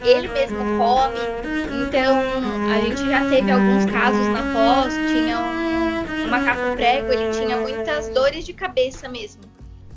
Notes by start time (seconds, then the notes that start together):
0.00 B3
0.25 A#3
0.48 G#3
0.99 A#3
1.43 D#4
1.68 C#4
1.94 C4
2.43 G#3
2.92 C#4
3.39 G3
3.89 G#3
4.36 C#4
4.83 D#4
5.32 E4
6.07 D#4
6.27 C#4
6.54 B3
6.77 A3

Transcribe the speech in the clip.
ele mesmo come. Então, a gente já teve alguns casos na pós, tinha um, um macaco prego, ele tinha muitas dores de cabeça mesmo.